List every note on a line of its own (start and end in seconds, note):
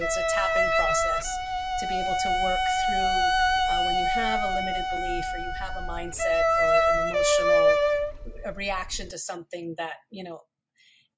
0.00 1.23 E5
1.23 6.12 F#5
6.18 7.13 E5
7.13 8.11 D5